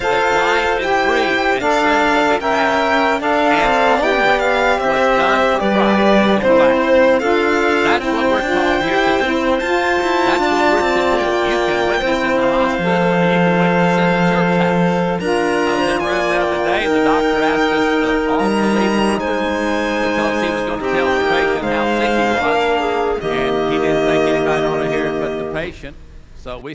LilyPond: <<
  \new Staff \with { instrumentName = "violin" } { \time 4/4 \tempo 4 = 75 f''4 g''4 f''4 g''4 | f''4 g''8 f''8 e''4 d''4 | c''4 f''4 g''2 | a''2 g''4. f''8~ |
f''2. ais''4 | gis''8 g''2~ g''8 ais''4 | gis''2 g''4 f''4~ | f''4 dis''2. | }
  \new Staff \with { instrumentName = "clarinet" } { \time 4/4 c''2 d''4 e''4 | d''2 c''4 b'4 | c''4 a'4 c''2~ | c''4 d''2 c''4~ |
c''2. ais'8. c''16 | d''4 ais'2. | c''2 g'4 c''4 | ais'8 gis'8 g'2. | }
  \new Staff \with { instrumentName = "saxophone" } { \time 4/4 a'4 g'4 a'4 ais'4 | a'4 g'2. | e'4 f'4 e'8 f'8 g'8 e'8 | f'2. e'4 |
a'2. f'4~ | f'4 dis'2.~ | dis'1 | d'4 ais2. | }
  \new Staff \with { instrumentName = "cello" } { \time 4/4 f'4 e'4 d'4 cis'4 | d'8 c'8 b4 c'4 g4 | c'4 d'4 c'8 d'8 e'8 c'8 | f'8 e'8 d'8 c'8 ais4 c'4 |
f2. d'4 | ais4 dis'2 g4 | gis2 c'8 ais8 gis4 | ais4 dis2. | }
>>